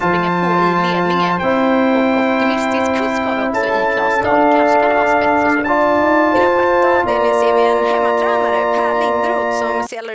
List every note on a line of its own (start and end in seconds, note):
0.00 1.41 F3
0.00 1.39 F4
0.00 3.53 C5
0.00 1.39 A5
1.39 3.52 C4
1.39 4.20 E4
1.39 3.50 G5
3.52 4.23 C#4
3.52 5.65 A4
3.52 4.24 A5
4.20 5.61 D4
4.20 5.99 D4
4.20 5.64 F5
5.64 9.87 F4
5.64 6.32 D5
5.64 7.05 A5
5.99 6.35 D#4
6.32 7.04 F4
6.32 7.02 C5
7.04 9.86 A#3
7.04 9.87 D5
7.04 9.87 A#5